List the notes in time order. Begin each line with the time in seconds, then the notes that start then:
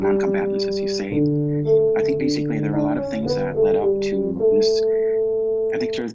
0.00 G3
1.11 D3
1.64 A3
2.18 D3
2.72 D4
2.96 C#4
3.25 B3
3.55 A3
3.81 G3
4.38 A3